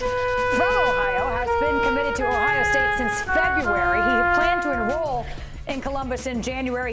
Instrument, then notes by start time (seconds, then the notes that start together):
oboe
0.00 B4
1.45 A#4
2.19 G#4
3.26 F#4
3.63 F4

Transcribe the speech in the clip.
from Ohio, has been committed to Ohio State since February. He planned to enroll in Columbus in January.